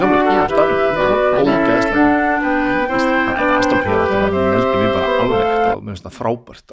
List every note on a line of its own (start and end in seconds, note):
0.00 0.48 D4
0.00 0.47 F#4
0.00 0.24 D5
0.00 0.49 F#5
0.24 0.48 A4
0.47 0.95 E4
0.47 0.94 G4
0.47 1.44 B4
0.47 0.95 E5
0.94 1.43 B3
0.94 1.41 F#4
0.94 1.43 D5
1.41 1.91 C#4
1.41 1.89 E4
1.41 2.40 A4
1.41 1.93 E5
1.90 2.86 D4
1.90 2.40 D4
1.90 2.41 F#5
2.41 2.88 B3
2.41 2.88 B4
2.41 4.31 G5
2.88 3.36 C4
2.88 3.35 E4
2.88 3.36 C5
3.35 3.84 B3
3.35 3.83 D4
3.35 3.58 D5
3.58 3.83 C5
3.84 4.08 A3
3.84 5.26 G4
3.84 4.31 B4
4.09 4.33 G3
4.31 5.04 C4
4.31 5.74 C5
4.31 5.27 E5
5.04 5.26 B3
5.26 5.74 A3
5.26 5.74 A4
5.26 5.74 F5